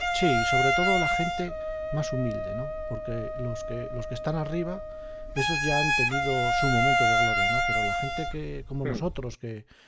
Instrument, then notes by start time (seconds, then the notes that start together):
violin
0.00 F5
1.47 D#5
5.35 G#5
6.11 F5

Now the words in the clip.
Sí, sobre todo la gente más humilde, ¿no? Porque los que, los que están arriba, esos ya han tenido su momento de gloria, ¿no? Pero la gente que, como hmm. nosotros, que,